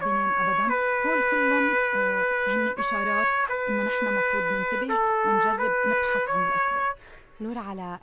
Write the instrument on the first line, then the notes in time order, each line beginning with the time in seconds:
trumpet
0.00 C#5
0.69 B4
2.77 C#5
3.49 B4
4.89 A4
5.58 B4
6.26 C#5